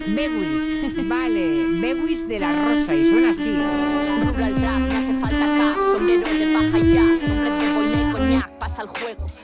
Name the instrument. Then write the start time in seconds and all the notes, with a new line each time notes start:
viola
0.00 D#4
0.94 E4
2.39 D4
2.89 E4
3.37 D4
4.33 C4
5.30 D4
5.74 G4
5.99 F4
6.24 D#4
6.71 E4
7.20 D4
8.16 C4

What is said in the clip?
Bewis. Vale. Bewis de la Rosa y suena así. Rural rap, me hace falta cap, sombrero de paja y jazz, hombre de boina y coñac, pasa el juego.